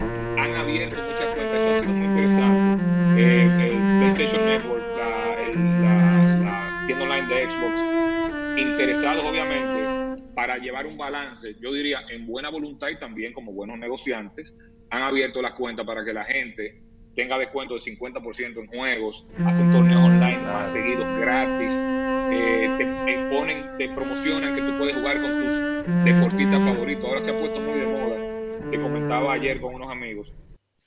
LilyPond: \new Staff \with { instrumentName = "cello" } { \time 4/4 \tempo 4 = 65 ais,4 ais8 a8 g4 f4 | g8 a8 ais4 f4 f'4 | e'4 d'4 c'4 ais4~ | ais1~ |
ais1~ | ais4 f4 c'2~ | c'2 cis'4 d'4 | f8 g8 a2 d4 | }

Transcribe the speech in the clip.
han abierto muchas cuentas, eso ha sido muy interesante. Eh, el PlayStation Network, la, la, tienda online de Xbox, interesados obviamente para llevar un balance, yo diría en buena voluntad y también como buenos negociantes, han abierto las cuentas para que la gente tenga descuento de 50% en juegos, hacen torneos online más seguidos gratis, eh, te eh, ponen, te promocionan que tú puedes jugar con tus deportista favorito. Ahora se ha puesto muy de moda, que comentaba ayer con unos amigos.